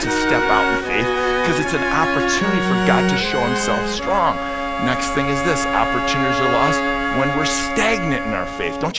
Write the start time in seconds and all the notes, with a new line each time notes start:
0.00 D#4 F#4 A#4 F#5
0.45 C#4
0.83 B3 D#5 G#5
1.62 C#4 F4 C#5
2.39 F#3 A#4 F#5
3.19 G#3 G#4 C5
3.96 C#4 C#5 F5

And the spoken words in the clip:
to step out in faith because it's an opportunity for God to show himself strong. Next thing is this opportunities are lost when we're stagnant in our faith. Don't